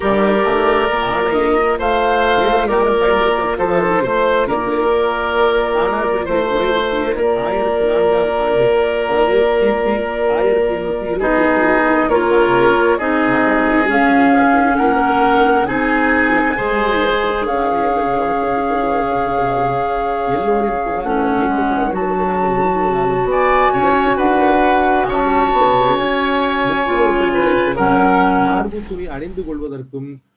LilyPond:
<<
  \new Staff \with { instrumentName = "flute" } { \time 4/4 \tempo 4 = 67 d''4. dis''8 f''4 d''4 | c''4 d''2 c''4 | d''1~ | d''8 dis''4 cis''4 dis''4 f''8~ |
f''8 fis''4 gis''2 f''8~ | f''2.~ f''8 fis''8~ | fis''8 a''4. gis''4 fis''4 | a''4 gis''2 fis''4 | }
  \new Staff \with { instrumentName = "oboe" } { \time 4/4 ais'2 c''4 ais'4 | a'8 c''8 ais'2 c''4 | ais'1~ | ais'8 gis'4 ais'4 gis'4.~ |
gis'8 ais'4 gis'4 c''4 cis''8~ | cis''1~ | cis''2 d''8 cis''8 b'4 | cis''2~ cis''8 b'8 ais'4 | }
  \new Staff \with { instrumentName = "clarinet" } { \time 4/4 g'4 f'2.~ | f'1~ | f'1~ | f'8 dis'4 f'4 dis'4 cis'8~ |
cis'4. dis'4 gis'4.~ | gis'2.~ gis'8 cis'8~ | cis'8 fis'2.~ fis'8~ | fis'2 f'4 cis'4 | }
  \new Staff \with { instrumentName = "bassoon" } { \time 4/4 g8 a8 ais4 a4 ais4 | f8 a8 ais2 a4 | ais1~ | ais8 b4 ais4 c'4 cis'8~ |
cis'8 ais4 c'4 gis4 cis'8~ | cis'2.~ cis'8 a8 | gis8 fis4. b8 cis'8 d'4 | cis'8 b8 cis'4 cis4 fis4 | }
>>